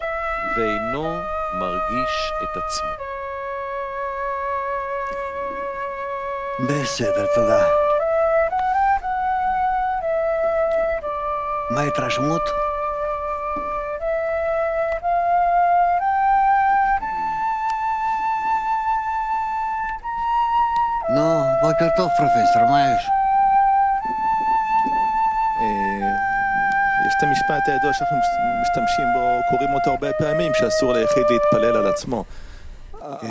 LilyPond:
\new Staff \with { instrumentName = "flute" } { \time 4/4 \tempo 4 = 60 e''4 dis''2 cis''4~ | cis''2. d''4 | e''8 fis''16 g''16 fis''4 e''4 d''4~ | d''2 e''4 f''4 |
g''4 a''2. | ais''4 e''4 f''4 g''4 | a''2 g''2 | f''2 dis''4 d''4 | }